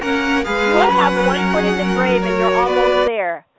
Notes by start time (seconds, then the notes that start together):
0.00 A#3 C#4 A#4 F#5
0.43 G#3 G#4 B4 F5
0.87 F#3 C#4 F#5
1.34 A#4
1.55 G#4
1.80 A#4
2.21 F#4 C#5
2.63 B3 B4 D5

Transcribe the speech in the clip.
You What have happened? one foot in the grave and you're almost there.